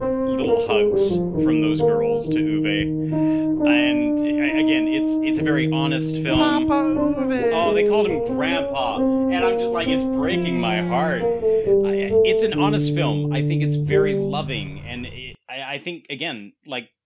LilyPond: \new Staff \with { instrumentName = "tuba" } { \time 4/4 \tempo 4 = 134 c'4 ais8 gis8 g8 f8 dis4 | ais4 dis2 dis'4 | d'2 dis'2 | dis2 dis'4. d'8 |
c'8 ais8 gis4 ais8 c'8 cis'4 | c'4 ais4 c'4 f4~ | f4 ais8 a8 g4 a4 | d2. g4 | }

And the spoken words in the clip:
little hugs from those girls to Ove. And I, again, it's it's a very honest film. Papa Ove. Oh, they called him Grandpa, and I'm just like, it's breaking my heart. It's an honest film. I think it's very loving, and it, I, I think again, like